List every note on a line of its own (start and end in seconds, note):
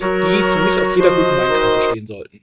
0.00 0.97 F#3
0.00 1.94 F#4
0.00 0.99 A#4
0.00 0.97 C#5
0.97 1.46 F3
0.97 1.94 C5
0.97 1.94 D#5
1.47 1.94 D#3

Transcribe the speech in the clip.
die für mich auf jeder guten Weinkarte stehen sollten.